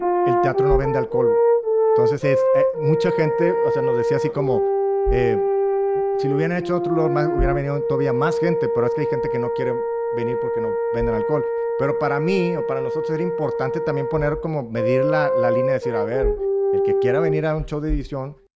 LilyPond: \new Staff \with { instrumentName = "horn" } { \time 4/4 \tempo 4 = 110 f'4 g'8 a'8 ais'4 a'4 | c''4 ais'2. | g'1 | f'2 ais'2~ |
ais'1~ | ais'1~ | ais'2. c''4~ | c''4 ais'8 gis'8 g'2 | }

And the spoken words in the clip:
el teatro no vende alcohol. Entonces es, eh, mucha gente, o sea, nos decía así como, eh, si lo hubieran hecho en otro lugar, más, hubiera venido todavía más gente, pero es que hay gente que no quiere venir porque no venden alcohol. Pero para mí o para nosotros era importante también poner como medir la, la línea de decir, a ver, el que quiera venir a un show de edición,